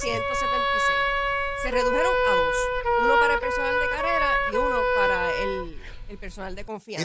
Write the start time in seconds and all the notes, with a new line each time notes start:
0.00 C#5
1.71 B4
2.84 A#4
3.41 B4
3.97 C#5
4.52 B4